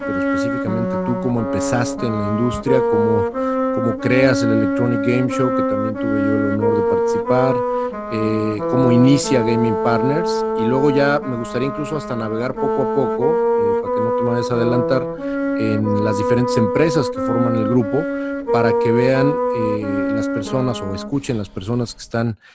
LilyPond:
\new Staff \with { instrumentName = "bassoon" } { \time 4/4 \tempo 4 = 91 cis'4 fis4 cis4 gis4 | ais4 c'4 cis'2 | c'4 cis'4 ais4 b4 | gis4 e4 a2~ |
a4 gis2 a4 | ais4 b4 e4 cis'4 | b2 c'4 cis'4 | ais4 b4 cis'4 gis4 | }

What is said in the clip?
pero específicamente tú, cómo empezaste en la industria, cómo, cómo creas el Electronic Game Show, que también tuve yo el honor de participar, eh, cómo inicia Gaming Partners y luego ya me gustaría incluso hasta navegar poco a poco, eh, para que no te me vayas a adelantar, en las diferentes empresas que forman el grupo, para que vean eh, las personas o escuchen las personas que están